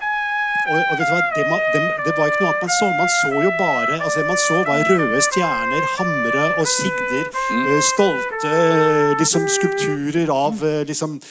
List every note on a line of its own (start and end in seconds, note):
0.00 0.66 G#5
0.66 1.00 G5
1.00 1.31 F5
1.31 1.98 D#5
1.98 2.65 D5
2.67 3.31 F5
3.31 3.97 E5
3.99 4.65 D5
4.65 4.98 E5
4.98 5.31 D5
5.31 5.96 C5
5.96 6.63 D5
6.64 7.31 B4
7.33 7.97 C5
7.97 8.30 B4
8.31 9.31 A4
9.33 10.00 G4